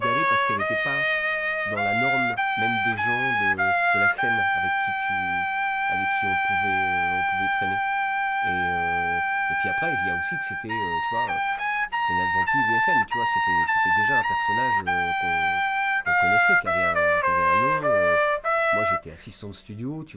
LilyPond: \new Staff \with { instrumentName = "trumpet" } { \time 4/4 \tempo 4 = 101 cis''4 dis''2 f''4 | g''4 gis''4 f''4 g''4~ | g''1~ | g''1~ |
g''2 ais''4 g''8 gis''8 | ais''4 a''4 ais''4 a''4 | ais''4 g''2 f''4 | e''8 d''8 c''4 d''4 e''4 | }